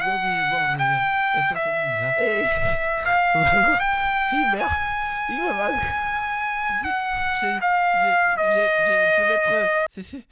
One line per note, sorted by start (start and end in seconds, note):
0.00 0.76 F#5
0.78 1.54 G5
1.55 3.05 E5
3.05 3.79 F5
3.79 4.55 G5
4.58 6.84 G#5
6.84 7.59 F#5
7.61 8.37 F5
8.37 9.87 D#5